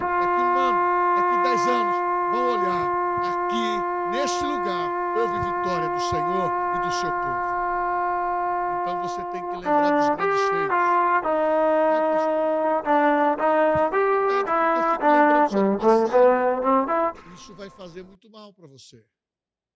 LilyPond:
\new Staff \with { instrumentName = "trombone" } { \time 4/4 \tempo 4 = 112 f'1~ | f'1~ | f'1~ | f'1~ |
f'2 d'4 g'4 | f'4 dis'2. | d'4 dis'4 g'4 e'4 | d'4 g8 a8 b4 c'8 e'8 | }